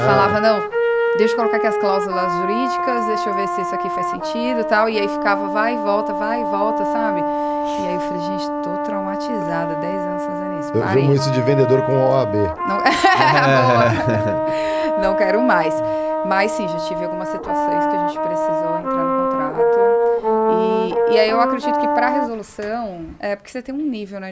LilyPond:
\new Staff \with { instrumentName = "trombone" } { \time 4/4 \tempo 4 = 86 gis'4 ais'4 gis'4 f'4~ | f'2 dis'4 d'4~ | d'1~ | d'1 |
dis'2 f'2 | dis'1~ | dis'4 d'4 dis'4 c'4 | ais4 a4 ais8 c'8 d'4 | }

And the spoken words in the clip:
falava, não, deixa eu colocar aqui as cláusulas jurídicas, deixa eu ver se isso aqui faz sentido e tal. E aí ficava, vai e volta, vai e volta, sabe? E aí eu falei, gente, tô traumatizada, 10 anos fazendo isso. Eu Parei. chamo isso de vendedor com OAB. Não... Boa. não quero mais. Mas sim, já tive algumas situações que a gente precisou entrar no contrato. E, e aí eu acredito que para resolução, é porque você tem um nível né,